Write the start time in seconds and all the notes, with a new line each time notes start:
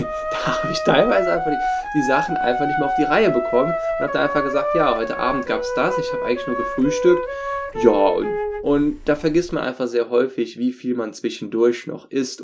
0.00 D#5
1.13 E5
1.36 F#5
1.82 G#5
2.27 F#5
3.18 E5
4.07 C#5
4.52 D5
4.99 C#5
5.46 B4
6.34 C#5
6.82 B4
7.26 C#5
7.74 A4
8.20 G#4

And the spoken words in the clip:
da habe ich teilweise einfach die, die, Sachen einfach nicht mehr auf die Reihe bekommen und habe da einfach gesagt, ja, heute Abend gab's das, ich habe eigentlich nur gefrühstückt. Ja, und und da vergisst man einfach sehr häufig, wie viel man zwischendurch noch isst